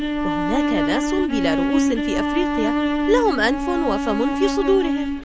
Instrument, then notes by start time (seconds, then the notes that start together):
viola
0.00 D4
1.29 C#4
1.95 D4
3.25 C#4